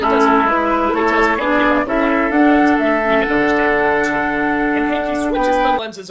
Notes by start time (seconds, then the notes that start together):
0.00 A3 C#4 E4 A4
0.43 G#3 E4 B4
0.93 A3 A4 C#5
1.37 B3 D4 G#4 D5
1.86 C#4 E4 A4 E5
2.30 D4 F#5
2.78 A3 E5
3.03 C#4
3.22 D4 F#5
3.28 D3
4.86 D4
5.33 B3 B4 G5